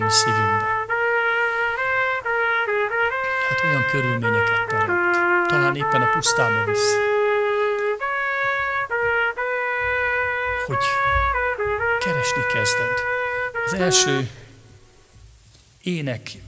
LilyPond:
\new Staff \with { instrumentName = "trumpet" } { \time 4/4 \tempo 4 = 135 a'2 ais'2 | c''4 ais'4 gis'8 ais'8 c''4~ | c''4. ais'4 a'8 f'4~ | f'4 a'4 ais'4 gis'4~ |
gis'2 cis''2 | ais'4 b'2. | cis''4. b'8 gis'8 ais'8 b'4~ | b'2~ b'8 ais'8 fis'4 | }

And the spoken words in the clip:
mi szívünkbe? Hát olyan körülményeket teremt. Talán éppen a pusztába visz. Hogy keresni kezded. Az első ének